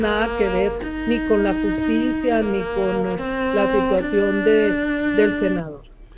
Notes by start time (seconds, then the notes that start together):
0.00 A#3
0.82 D#4
2.41 A#3
3.18 C4
4.00 D4